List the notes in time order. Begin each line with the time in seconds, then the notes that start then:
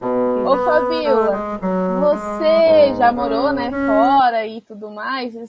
0.01 B2
0.50 B3
1.04 A3
1.31 G#3
1.61 F#3
2.09 G#3
2.64 G#2
3.14 C#3
3.70 C#4